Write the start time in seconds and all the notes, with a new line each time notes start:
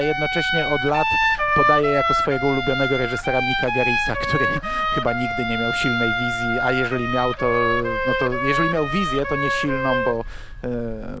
0.00 F#5
0.93 A5
1.38 D5
1.82 E5
2.30 F5
3.23 G5
3.66 G#5
4.13 C#5
4.62 D#5
5.06 F5
6.90 D#5
7.37 C#5
7.83 C5
8.31 C#5
8.75 D#5
9.23 C#5
9.67 C5